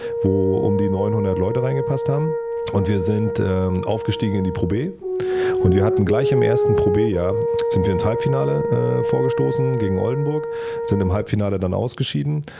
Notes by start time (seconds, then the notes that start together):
0.00 A#4
5.01 F#4
6.05 G#4
7.12 A#4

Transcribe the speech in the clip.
wo um die 900 Leute reingepasst haben. Und wir sind ähm, aufgestiegen in die Pro B und wir hatten gleich im ersten Pro B-Jahr, sind wir ins Halbfinale äh, vorgestoßen gegen Oldenburg, sind im Halbfinale dann ausgeschieden.